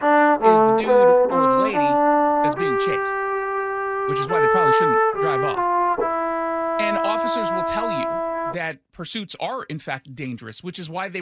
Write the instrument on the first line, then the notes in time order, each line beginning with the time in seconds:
trombone
0.01 D4
0.40 A3
0.86 B3
1.30 C4
1.73 D4
2.56 G4
4.28 A4
5.14 G4
5.55 F4
6.00 E4